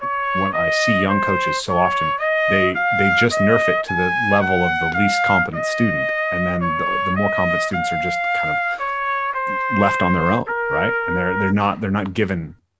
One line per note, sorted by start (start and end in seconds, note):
0.00 0.52 C#5
0.52 1.07 D#5
1.08 1.63 C5
1.68 2.18 C#5
2.18 2.73 D#5
2.74 3.29 F5
3.30 3.85 D#5
3.86 4.40 G#5
4.40 4.93 F#5
4.93 5.48 F5
5.52 6.60 D#5
6.60 7.15 C#5
7.15 7.70 D#5
7.72 8.78 F5
8.78 9.33 C#5
9.34 10.44 C5
10.46 11.56 A#4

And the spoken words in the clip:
when I see young coaches so often, they they just nerf it to the level of the least competent student. And then the, the more competent students are just kind of left on their own right? And they're they're not they're not given